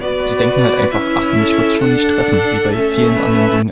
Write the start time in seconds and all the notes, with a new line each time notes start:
0.00 B3 F#4 B4 D5
0.91 C#4 E4 E5
1.36 A4
1.79 D4 F#5
2.72 A3 C#4 E5
3.14 B4